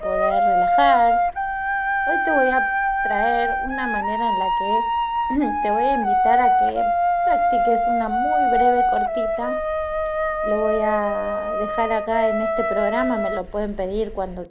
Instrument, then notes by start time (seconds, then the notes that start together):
flute
0.00 D#5
0.30 F5
1.34 G5
3.69 G#5
4.01 A#5
5.39 G#5
6.03 F#5
6.73 F5
8.05 F#5
9.06 E5
9.39 D#5
12.08 E5